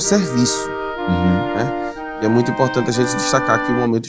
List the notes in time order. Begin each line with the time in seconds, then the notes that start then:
0.00 D#4 G4 A#4 D#5
0.95 D4 F4 F5
1.94 D#4 G5
2.41 C5
2.91 B3 D4 D5